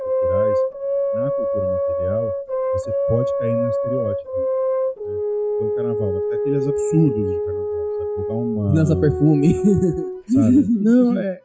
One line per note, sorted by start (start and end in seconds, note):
0.00 0.71 C5
0.71 2.48 C#5
2.48 2.82 C5
2.82 4.24 C#5
4.25 4.95 C5
4.96 8.82 G#4
8.82 10.23 F#4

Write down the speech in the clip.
culturais, na cultura material, você pode cair no estereótipo. né? Então, carnaval, até aqueles absurdos de carnaval, sabe? Colocar uma. Lança perfume. sabe? Não, é,